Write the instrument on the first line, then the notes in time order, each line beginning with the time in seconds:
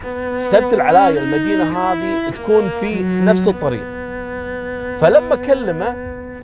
cello
0.03 B3
0.90 C#4
1.15 D#4
1.74 E4
2.34 A#3
2.91 F#3
3.51 B3